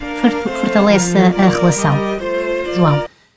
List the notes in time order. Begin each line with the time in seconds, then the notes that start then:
0.00 A#3 D4 A#4 F5
0.43 A3 C4 C5
0.86 F3 F4 A#4
1.12 A4
1.30 A#3 A#4 D5
1.75 G3 G4 D#5
2.18 A3 F4 C5
2.65 A#3 D5
2.86 A#4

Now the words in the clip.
fortalece a relação? João.